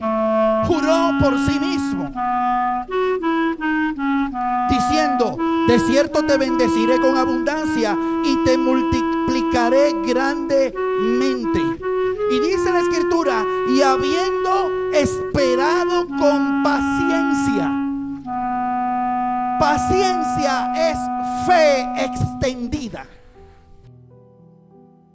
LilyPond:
\new Staff \with { instrumentName = "clarinet" } { \time 4/4 \tempo 4 = 84 a4 cis'2 b4 | fis'8 e'8 dis'8 cis'8 b4. e'8~ | e'8 dis'8 e'4. dis'8 e'4~ | e'2. fis'4 |
e'8 fis'8 gis'8 f'4 fis'4.~ | fis'4. f'4 cis'4.~ | cis'4. b2~ b8~ | b1 | }